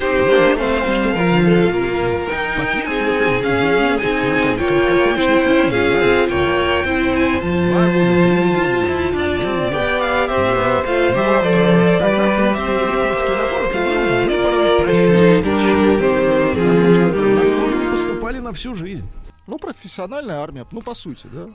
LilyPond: <<
  \new Staff \with { instrumentName = "violin" } { \time 4/4 \tempo 4 = 105 c''4 f''2. | g''4 gis''4 f''4 gis''4 | g''2 f''4 g''4~ | g''8 gis''8 a''2.~ |
a''4 g''8 f''8 e''4 f''8 e''8 | d''2 e''2 | f''4 d''4 c''4 ais'4 | c''4 gis'4 g'4 f'4 | }
  \new Staff \with { instrumentName = "violin" } { \time 4/4 g'4 c''4 ais'8 a'8 ais'4~ | ais'4 gis'2. | cis''4 c''4 gis'4 cis''4 | c''1 |
d''2 c''2~ | c''4 b'4 c''2~ | c''4 ais'4 a'4 g'4~ | g'4 f'4 dis'2 | }
  \new Staff \with { instrumentName = "viola" } { \time 4/4 dis'8 d'8 c'4 f'2 | dis'2 cis'4 dis'4 | f'4 e'4 f'2 | e'4 f'2.~ |
f'4 g'2 f'8 g'8 | a'4 g'2. | f'2~ f'8 dis'8 d'4 | c'2 ais2 | }
  \new Staff \with { instrumentName = "cello" } { \time 4/4 c'8 ais8 a8 g8 f4 ais4 | dis'4 c'4 cis'4 c'4 | ais4 c'8 cis'4 c'8 ais4 | c'4 f2 f'8 e'8 |
d'8 c'8 b4 c'8 b8 a8 g8 | f4 g4 c'4 ais4 | a4 ais4 f4 g4 | dis4 f4 g8 gis8 ais4 | }
>>